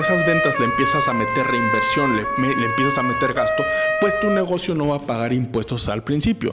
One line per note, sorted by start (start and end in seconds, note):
0.00 0.54 D#5
0.54 1.10 C#5
1.10 2.21 C5
2.22 3.33 C#5
3.35 4.46 D#5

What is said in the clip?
esas ventas le empiezas a meter reinversión, le, le empiezas a meter gasto, pues tu negocio no va a pagar impuestos al principio.